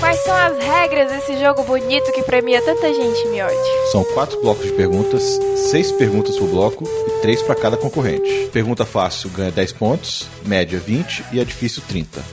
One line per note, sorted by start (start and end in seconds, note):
0.00 1.70 C#5
1.74 2.29 C5
2.29 3.41 A#4
3.41 3.96 C5
3.96 4.24 A#4
4.28 4.56 G#4
4.56 6.80 G4
6.80 7.93 A4
7.95 8.51 G4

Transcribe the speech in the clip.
Quais são as regras desse jogo bonito que premia tanta gente, Miotti? São quatro blocos de perguntas, seis perguntas por bloco e três para cada concorrente. Pergunta fácil ganha 10 pontos, média 20 e a difícil 30.